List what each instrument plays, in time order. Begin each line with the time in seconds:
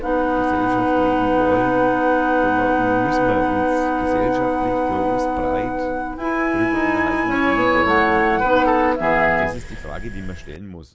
0.00 bassoon B3, clarinet D#4, oboe B4, flute F#5
6.16 bassoon E4, clarinet E4, flute G#5
6.72 bassoon D#4
7.27 bassoon C#4, oboe C#5
7.55 bassoon B3
7.84 bassoon A3, flute F#5
8.39 bassoon B3, clarinet D#4, oboe B4
8.66 oboe A4
8.94 bassoon E3, clarinet B3, oboe G#4, flute E5